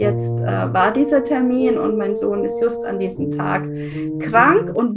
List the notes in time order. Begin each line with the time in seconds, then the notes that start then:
0.00 A#2
0.78 A#3
1.58 A3
2.35 A#3
3.17 D3
3.91 D#3
4.35 F3